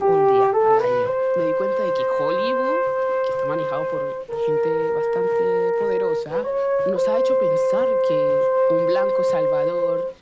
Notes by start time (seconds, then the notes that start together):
0.00 G4
0.53 A4
0.79 B4
1.05 C5
4.29 A#4
6.30 B4
6.43 C#5
6.94 C5